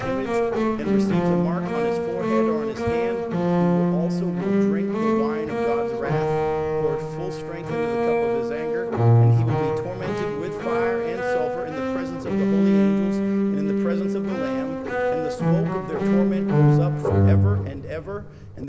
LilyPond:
\new Staff \with { instrumentName = "double bass" } { \time 4/4 \tempo 4 = 109 c'8 ais8 a8 g8 f4 ais4 | a4 ais4 f2 | g4 a4 ais4 dis4~ | dis2 ais2~ |
ais16 ais,4 dis4 gis4 ais8.~ | ais16 b4 c'4 g4.~ g16~ | g2 c'4 b4 | e8 fis8 g4 d4 g,4 | }